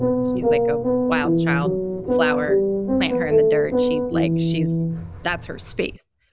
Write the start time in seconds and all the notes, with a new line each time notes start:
0.00 B3
0.42 A#3
0.83 B3
1.23 E3
1.62 F#3
2.07 B3
2.48 G3
2.87 C4
3.08 B3
3.29 A3
3.71 B3
4.11 E3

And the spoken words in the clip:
she's like a wild child flower plant her in the dirt she like she's that's her space